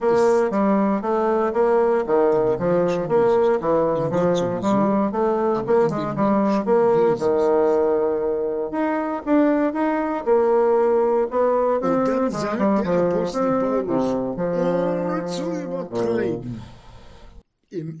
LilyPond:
\new Staff \with { instrumentName = "bassoon" } { \time 4/4 \tempo 4 = 117 ais4 g4 a4 ais4 | dis4 f4 ais4 e4 | f4 g4 a4 ais8 gis8 | g4 ais4 dis2~ |
dis4 dis'4 d'4 dis'4 | ais2 b4 c'4 | gis8 g8 f4 c'4 c4 | f2. ais,4 | }